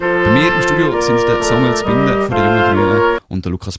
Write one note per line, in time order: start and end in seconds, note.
0.00 0.91 F3
0.00 1.83 F4
0.00 0.90 A4
0.00 0.91 C5
0.90 1.37 A#3
0.90 2.28 A#4
0.90 1.82 D5
1.39 1.83 A3
1.82 2.29 G3
1.82 2.30 G4
1.82 2.28 D#5
2.29 2.75 A3
2.29 3.18 F4
2.29 2.75 C5
2.29 2.74 F5
2.74 3.18 A#3
2.74 3.18 A#4
2.74 3.18 C#5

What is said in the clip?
Bei mir im Studio sind der Samuel Zbinden von der Jungen Grünen und der Lukas